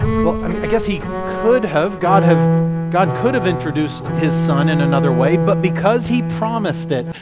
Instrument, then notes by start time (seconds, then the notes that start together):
double bass
0.00 A3
0.51 G#3
1.04 F#3
2.05 E3
3.05 B2
4.07 E3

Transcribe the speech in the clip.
Well, I, mean, I guess he could have. God have God could have introduced his son in another way, but because he promised it